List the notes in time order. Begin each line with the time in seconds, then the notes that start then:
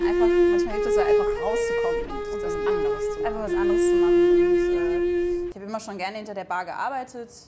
0.00 F4
0.70 G#4
1.36 A#4
2.09 G#4
3.47 F4